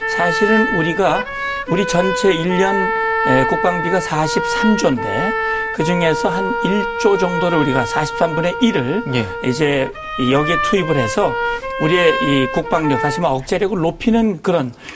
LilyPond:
\new Staff \with { instrumentName = "oboe" } { \time 4/4 \tempo 4 = 145 a'2~ a'8 b'8 cis''4 | b'2 a'2~ | a'2 ais'2 | a'2 ais'2~ |
ais'1~ | ais'1 | dis''4 d''4 c''4 ais'4 | c''2~ c''8 ais'8 a'4 | }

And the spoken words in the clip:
사실은 우리가 우리 전체 1년 국방비가 43조인데 그 중에서 한 1조 정도를 우리가 43분의 1을 예. 이제 여기에 투입을 해서 우리의 이 국방력 다시 말해 억제력을 높이는 그런